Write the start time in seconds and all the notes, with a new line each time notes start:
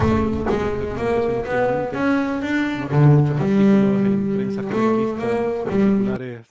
0.00 A3
0.49 G#3
0.96 A#3
1.45 B3
1.94 C#4
2.41 D4
2.91 D3
3.38 G3
4.72 A3
5.19 A#3
5.69 G3